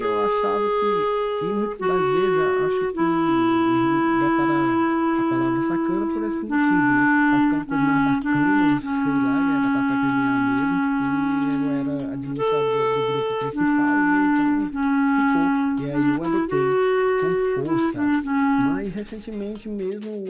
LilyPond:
\new Staff \with { instrumentName = "clarinet" } { \time 4/4 \tempo 4 = 102 gis'2. fis'4~ | fis'4 e'2.~ | e'2. d'4~ | d'4 cis'4 d'4 cis'4~ |
cis'1~ | cis'4 a'2 d'4~ | d'4 cis'2 d'8 e'8 | fis'2 e'8 d'8 cis'4 | }